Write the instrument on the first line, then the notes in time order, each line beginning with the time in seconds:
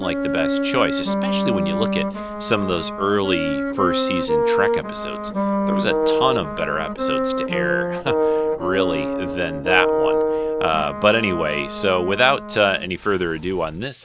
bassoon
0.00 C#4
1.04 G3
2.13 G#3
3.21 C#4
3.75 C4
4.27 A#3
4.82 G#3
5.33 G3
5.86 D#3
6.41 G#3
6.96 C4
7.48 F3
8.03 D#3
8.58 C#3
9.63 D#3
10.72 G#3